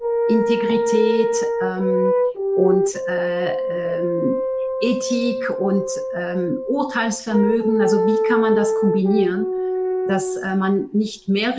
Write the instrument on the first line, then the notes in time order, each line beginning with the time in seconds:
horn
0.00 A#4
1.76 B4
2.35 G4
2.93 C5
7.30 A#4
7.59 A4
9.04 G4
9.31 F#4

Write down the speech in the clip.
Integrität ähm, und äh, ähm, Ethik und ähm, Urteilsvermögen. Also wie kann man das kombinieren, dass äh, man nicht mehr